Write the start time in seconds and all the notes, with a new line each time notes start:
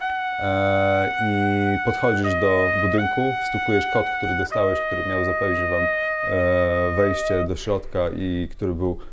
0.00 F#5
2.24 D#5
2.97 F#5
4.50 D#5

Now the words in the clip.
E, I podchodzisz do budynku, wstukujesz kod, który dostałeś, który miał zapewnić wam e, wejście do środka i który był